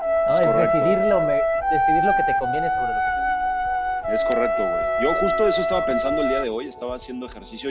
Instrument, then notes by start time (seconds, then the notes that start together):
flute
0.00 E5
1.61 G5
2.40 F#5
4.02 E5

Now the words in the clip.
¿no? Es, decidir, lo decidir lo que te conviene sobre lo que te gusta. Es correcto, güey. Yo justo eso estaba pensando el día de hoy, estaba haciendo ejercicio.